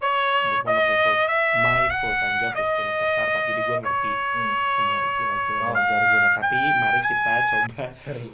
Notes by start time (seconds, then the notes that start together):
0.01 C#5
0.66 D#5
1.28 E5
1.90 F#5
2.54 D#5
3.83 C#5
5.74 F5
6.41 G5
7.02 G#5